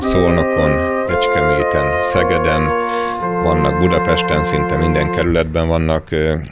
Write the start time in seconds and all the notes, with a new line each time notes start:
0.00 C4 G4 C5 D#5
1.07 A3 F4 F5
1.59 D#5
2.11 A#3 C#5
2.66 A#4
3.18 F3 A4 C5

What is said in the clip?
Szolnokon, Kecskeméten, Szegeden, vannak Budapesten, szinte minden kerületben vannak